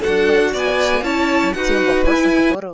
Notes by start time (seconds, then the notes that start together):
0.00 F#4 A4 F#5
0.07 D4
0.52 B3 D5 G#5
1.01 C#4 E4 C#5 A5
1.53 D#4 F#4 B4 F#5
2.05 E4 G#5